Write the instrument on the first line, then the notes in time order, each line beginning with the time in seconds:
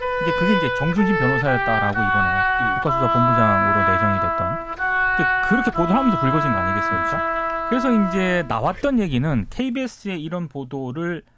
oboe
0.00 B4
0.96 A4
1.45 G4
1.94 F#4
2.86 E4
4.77 F#4
5.73 E4